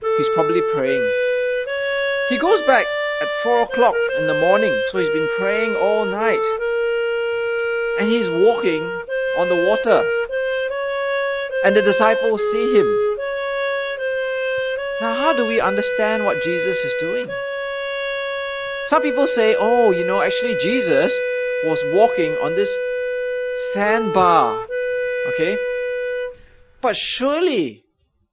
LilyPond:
\new Staff \with { instrumentName = "clarinet" } { \time 4/4 \tempo 4 = 73 a'4 b'4 cis''4 d''4~ | d''8 c''16 ais'16 c''4 ais'4. a'8 | ais'2. c''4 | ais'8 c''8 cis''4 c''4 gis'4 |
cis''4 c''4 cis''4 b'4~ | b'4 cis''2 b'4~ | b'1~ | b'4 a'4 b'2 | }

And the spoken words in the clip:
He's probably praying. He goes back at four o'clock in the morning. So he's been praying all night. And he's walking on the water. And the disciples see him. Now, how do we understand what Jesus is doing? Some people say, oh, you know, actually Jesus was walking on this sandbar. Okay? But surely,